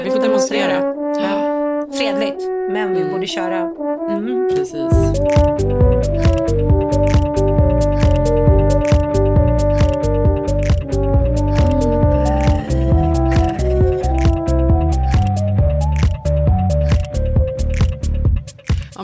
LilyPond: \new Staff \with { instrumentName = "horn" } { \time 4/4 \tempo 4 = 128 c'4 cis'4 d'2 | cis'4 fis'2 e'4 | d'8 e'8 fis'4 e'4 d'4 | b4 e'4 d'2~ |
d'1~ | d'2. cis'4 | d'2. e'4~ | e'4 fis'4 e'2 | }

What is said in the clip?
ut vi får och demonstrera. demonstrera. Ja. Fredligt, men vi Mm. borde köra. Mm. Precis. Ja,